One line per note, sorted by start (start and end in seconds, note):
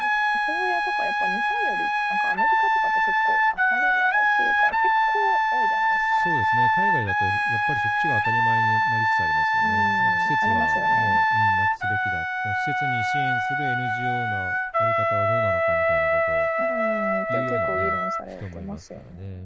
0.00 2.35 G#5
2.36 3.54 A5
3.57 4.12 F#5
4.12 4.71 G#5
4.72 7.06 A5
7.06 8.24 G#5
8.24 11.76 A5
11.80 14.73 F#5
14.73 18.26 E5